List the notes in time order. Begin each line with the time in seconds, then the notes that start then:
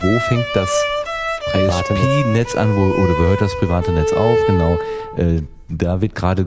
0.00 E5
0.35 D5
1.05 E5
1.40 D5
1.71 C#5
2.44 B4
3.78 A4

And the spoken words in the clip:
wo fängt das ISP-Netz an, wo, oder wo hört das private Netz auf? Genau, äh, da wird gerade